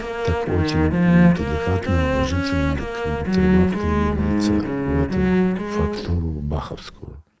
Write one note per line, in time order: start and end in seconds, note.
0.00 0.47 A#3
0.47 0.91 D#3
0.91 1.36 F3
1.36 1.82 A#3
1.85 2.30 C4
2.30 2.77 C#4
2.78 3.25 A#3
3.26 3.72 F#3
3.74 4.16 G#3
4.16 4.63 G#2
4.65 5.09 C#3
5.09 5.56 F#3
5.58 6.04 G#3